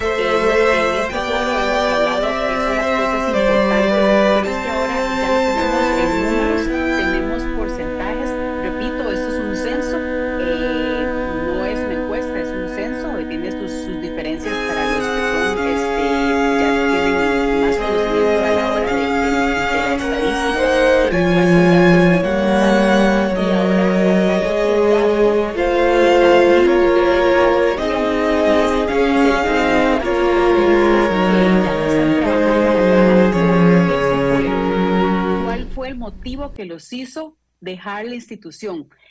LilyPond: <<
  \new Staff \with { instrumentName = "violin" } { \time 4/4 \tempo 4 = 54 e''4 g''4 e''4 d''4 | a''2 g''8 fis''4.~ | fis''1~ | fis''4 gis''8 fis''8 f''2 |
dis''4 f''4 fis''4 gis''4 | fis''4 dis''2 f''4 | cis''4 dis''4 f''4 cis''4~ | cis''4 c''4 cis''4 ais'4 | }
  \new Staff \with { instrumentName = "violin" } { \time 4/4 c''4 d''4. c''4 b'8 | c''2 b'2~ | b'1~ | b'4 gis'2.~ |
gis'2 ais'8 c''8 cis''4~ | cis''2. c''4 | ais'4 gis'2 ais'4~ | ais'4 gis'2~ gis'8 fis'8 | }
  \new Staff \with { instrumentName = "viola" } { \time 4/4 a'4 g'2.~ | g'4 e'2 dis'4~ | dis'1~ | dis'2 cis'2 |
gis4 cis'4. dis'8 f'4 | ais4 ais'4 gis'4 f'4~ | f'4 dis'4 cis'8 dis'8 f'4 | dis'2 cis'2 | }
  \new Staff \with { instrumentName = "cello" } { \time 4/4 a4 b4 c'4 g4 | c'4 b8 a8 b2~ | b1~ | b4 c'4 cis'2 |
c'4 cis'4 ais4 f4 | g4 fis4 gis4 a4 | ais4 c'4 cis'8 c'8 ais8 gis8 | fis8 dis8 gis8 fis8 f8 cis8 fis4 | }
>>